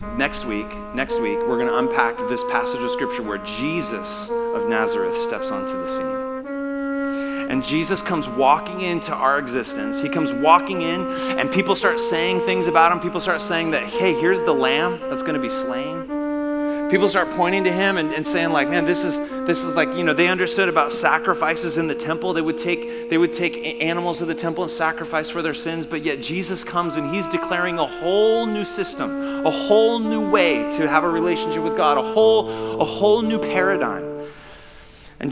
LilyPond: \new Staff \with { instrumentName = "bassoon" } { \time 4/4 \tempo 4 = 56 gis4 ais4 b4 gis4 | ais4 c'4 cis'4 gis4~ | gis4 cis'4 c'4 ais4 | gis4 ais4 c'4 d'4 |
dis'4 d'4 c'4 ais4~ | ais1~ | ais4 e'4 f'4 cis'4 | d'4 a4 a,4 d4 | }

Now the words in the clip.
next week, next week, we're to unpack this passage of scripture where Jesus of Nazareth steps onto the scene. And Jesus comes walking into our existence. He comes walking in, and people start saying things about him. People start saying that, hey, here's the lamb that's going to be slain people start pointing to him and, and saying like man this is this is like you know they understood about sacrifices in the temple they would take they would take animals of the temple and sacrifice for their sins but yet jesus comes and he's declaring a whole new system a whole new way to have a relationship with god a whole a whole new paradigm and